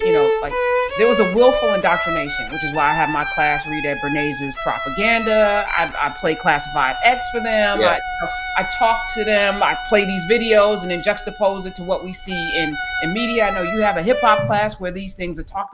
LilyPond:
\new Staff \with { instrumentName = "violin" } { \time 4/4 \tempo 4 = 132 a'4 b'4 cis''4 d''4 | e''4 fis''8 g''8 a''4 g''4 | gis''2 e''2~ | e''8 g''8 fis''2.~ |
fis''1~ | fis''1~ | fis''2. g''4 | fis''4 e''2 d''4 | }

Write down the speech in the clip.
you know, like there was a willful indoctrination, which is why I have my class read at Bernays' propaganda. I, I play classified X for them. Yeah. I, I talk to them. I play these videos and then juxtapose it to what we see in in media. I know you have a hip hop class where these things are talked